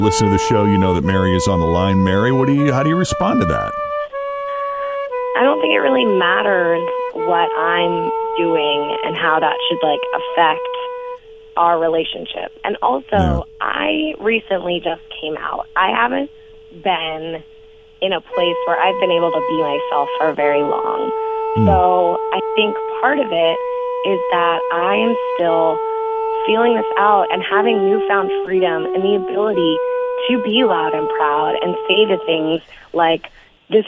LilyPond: \new Staff \with { instrumentName = "saxophone" } { \time 4/4 \tempo 4 = 59 a'4 b'4. cis''8 d''4 | cis''4 b'2 a'4~ | a'4 b'2 a'4~ | a'1~ |
a'2 b'2 | a'2. b'4~ | b'4 a'2 g'4 | fis'4 b'4 a'2 | }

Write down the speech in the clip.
listen to the show, you know that Mary is on the line. Mary, what do you? How do you respond to that? I don't think it really matters what I'm doing and how that should like affect our relationship. And also, Yeah. I recently just came out. I haven't been in a place where I've been able to be myself for very long. So I think part of it is that I am still feeling this out and having newfound freedom and the ability to be loud and proud and say the things like, this